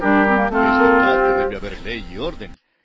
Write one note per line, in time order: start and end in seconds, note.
0.00 0.49 G3
0.00 0.26 D4
0.00 0.51 G4
0.00 0.51 A#4
0.28 0.36 C4
0.36 0.49 A#3
0.49 0.75 A3
0.49 1.53 C4
0.49 1.54 F4
0.49 1.02 A4
0.78 1.03 A#3
1.02 1.54 C4
1.02 1.53 G4